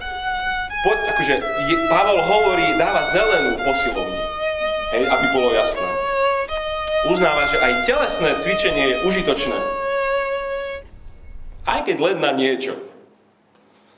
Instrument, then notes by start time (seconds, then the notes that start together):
violin
0.00 F#5
0.69 G#5
1.40 E5
2.15 F5
2.85 F#5
3.58 F5
3.95 D#5
5.02 F5
5.37 D#5
5.75 C#5
6.48 D#5
7.16 F5
7.92 D#5
9.37 C#5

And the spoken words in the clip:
poď, akože, je, Pavel hovorí, dáva zelenú posilovni. Hej, aby bolo jasné uznáva, že aj telesné cvičenie je užitočné. Aj keď len na niečo.